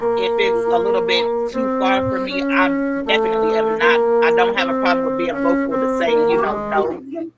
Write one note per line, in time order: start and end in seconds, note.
0.00 1.51 A#3
1.53 2.28 C4
2.28 3.04 C#4
3.05 3.79 A3
3.79 4.54 A#3
4.54 5.30 C4
5.31 5.69 C#4
5.69 6.06 C4
6.06 6.43 A#3
6.44 6.82 G#3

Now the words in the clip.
if it's a little bit too far for me I definitely am not I don't have a problem with being vocal to say you know no.